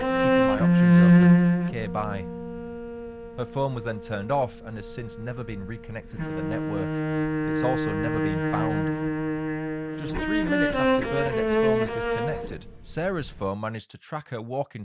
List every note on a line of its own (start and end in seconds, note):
0.00 0.57 C4
0.59 1.70 F3
1.70 6.18 A#3
6.18 10.14 D#3
10.18 10.46 D#4
10.47 10.73 D4
10.73 11.01 C4
11.03 11.31 A#3
11.31 11.86 A3
11.86 12.43 A#3